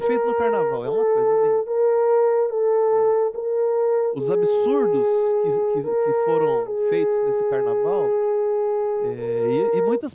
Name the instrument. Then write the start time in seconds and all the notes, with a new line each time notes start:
horn
0.00 A#4
0.83 A4
1.66 A#4
2.49 A4
3.34 A#4
4.17 G#4
5.83 A#4
6.66 G#4
9.17 A#4